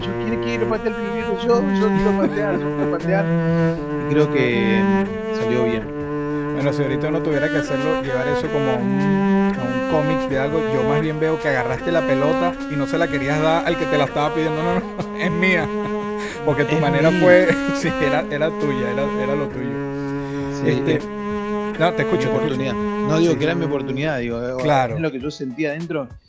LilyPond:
\new Staff \with { instrumentName = "cello" } { \time 4/4 \tempo 4 = 80 ais,4 ais4 g4 d4 | e4 d4 g8. a4 d16~ | d4.~ d16 d'8 c'8 b8 a8 g16~ | g8. c'4 a4 ais4 c'16~ |
c'8. cis'4. c'8 ais4 gis16~ | gis4.~ gis16 ais4 dis'8 cis'8 c'16~ | c'16 gis4.~ gis16 cis2 | gis4 a4 gis4 cis4 | }